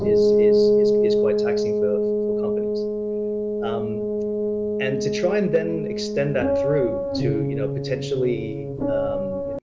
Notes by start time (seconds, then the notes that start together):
0.00 G#3
6.40 C#4
7.19 C#3
8.80 C#4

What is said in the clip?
is, is, is, is quite taxing for, for companies. Um, and to try and then extend that through to you know potentially um,